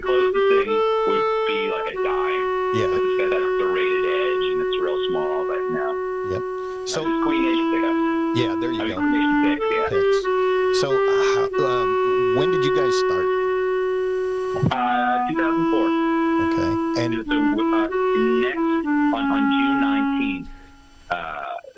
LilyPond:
\new Staff \with { instrumentName = "clarinet" } { \time 4/4 \tempo 4 = 94 fis'8 g'8 a'2 fis'4~ | fis'1~ | fis'2. e'4~ | e'2 d'4 a'8 g'8 |
fis'4 g'4 fis'2~ | fis'2. b4 | e'2. d'8 e'8 | fis'4 e'8 d'8 cis'2 | }